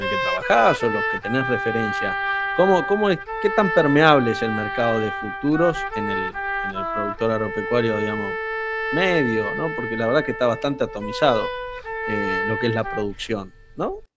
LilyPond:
\new Staff \with { instrumentName = "oboe" } { \time 4/4 \tempo 4 = 147 c''4 b'4 a'4 g'4~ | g'1 | a'2 g'2~ | g'4. fis'8 g'8 a'4 g'8~ |
g'8 e'4 a'2~ a'8~ | a'1~ | a'2. b'4~ | b'4 a'2~ a'8 g'8 | }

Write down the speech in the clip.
el que trabajás o los que tenés referencia. ¿Cómo, cómo es, ¿Qué tan permeable es el mercado de futuros en el, en el productor agropecuario, digamos, medio, ¿no? Porque la verdad que está bastante atomizado eh, lo que es la producción, ¿no?